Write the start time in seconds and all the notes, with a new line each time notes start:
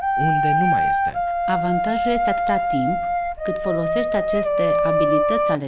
0.00 G5
1.13 F5
3.36 D#5
4.44 D5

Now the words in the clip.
unde nu mai este? Avantajul este atâta timp cât folosești aceste abilități ale